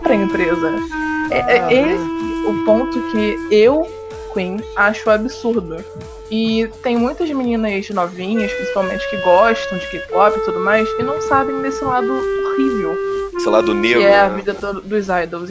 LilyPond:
\new Staff \with { instrumentName = "clarinet" } { \time 4/4 \tempo 4 = 135 e'2 dis'4 b4 | e'1 | a'1~ | a'1~ |
a'2~ a'8. b'4 cis''16~ | cis''2~ cis''8. a'4~ a'16~ | a'2. g'4~ | g'2 f'2 | }